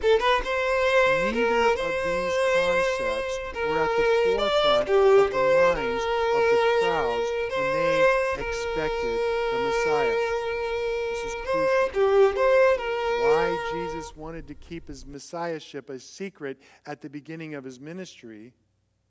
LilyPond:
\new Staff \with { instrumentName = "violin" } { \time 4/4 \tempo 4 = 136 a'8 b'8 c''2 ais'4 | c''1 | ais'2 d''4 g'4 | c''4 ais'2.~ |
ais'4 c''2 ais'4~ | ais'1~ | ais'2 c''4 g'4 | c''4 ais'2. | }